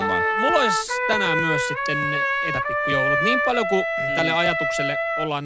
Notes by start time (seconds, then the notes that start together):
0.00 A4
0.88 B4
1.75 C#5
2.64 D5
3.53 E5